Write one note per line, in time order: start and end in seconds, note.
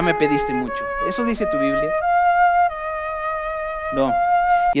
0.00 0.64 G#4
0.66 1.33 C#5
1.37 2.01 D#5
2.01 2.68 F5
2.68 4.03 D#5
4.06 4.73 F5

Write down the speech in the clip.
me pediste mucho. ¿Eso dice tu Biblia? No. Y